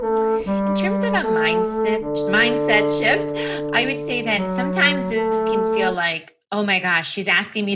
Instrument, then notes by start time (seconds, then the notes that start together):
bassoon
0.00 A3
0.46 G3
1.21 A3
1.99 D3
4.36 F#3
5.14 A3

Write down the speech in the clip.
In terms of a mindset mindset shift, I would say that sometimes this can feel like, oh my gosh, she's asking me